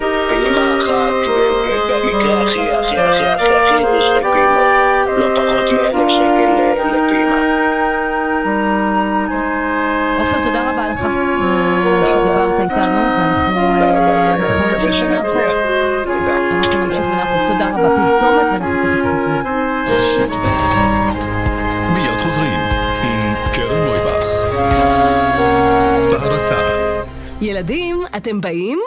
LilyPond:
<<
  \new Staff \with { instrumentName = "flute" } { \time 4/4 \tempo 4 = 71 dis''2. f''4~ | f''4 g''4 dis''4 f''4 | g''2 ais''4 gis''4~ | gis''2 fis''2 |
f''4 dis''2 cis''4 | gis''4 fis''4 gis''2 | ais''4 gis''2. | dis''4 f''4 fis''8. ais'16 dis''4 | }
  \new Staff \with { instrumentName = "oboe" } { \time 4/4 ais'4 c''2~ c''8 d''16 dis''16 | d''8 c''8 d''4 c''4 ais'4~ | ais'2. c''4~ | c''4 cis''2 dis''4~ |
dis''8 cis''4. c''4 gis'4 | c''4 ais'4 gis'8 ais'8 c''4 | cis''4 c''2.~ | c''4 cis''2 c''4 | }
  \new Staff \with { instrumentName = "clarinet" } { \time 4/4 g'2 gis'4. c''8 | ais'8 gis'8 g'2 f'4 | dis'1~ | dis'4 f'2 dis'4 |
f'8 gis'8 ais'8 dis'8 gis'8 fis'8 f'4~ | f'8 dis'8 cis'8 dis'8 f'4 dis'4~ | dis'1 | gis'2 cis'4 gis'4 | }
  \new Staff \with { instrumentName = "bassoon" } { \time 4/4 dis'8 cis'8 c'8 ais8 gis8 g8 gis8 f8 | ais4 b4 c'4 d'4 | dis'2 g4 gis4~ | gis4 cis'8 c'8 ais4 c'4 |
cis'4 fis4 gis4 cis4 | f4 ais4 cis'4 c'8 ais8 | gis8 g8 gis2.~ | gis4 cis'4 ais4 gis4 | }
>>